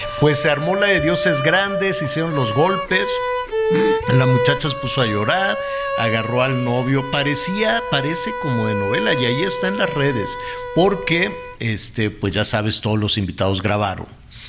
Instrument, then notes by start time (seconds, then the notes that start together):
violin
0.00 D5
2.30 C#5
2.90 B4
3.50 A4
4.02 B4
4.63 C#5
6.94 B4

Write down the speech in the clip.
Pues se armó la de Dioses Grandes, hicieron los golpes. La muchacha se puso a llorar, agarró al novio, parecía, parece como de novela, y ahí está en las redes, porque, este, pues ya sabes, todos los invitados grabaron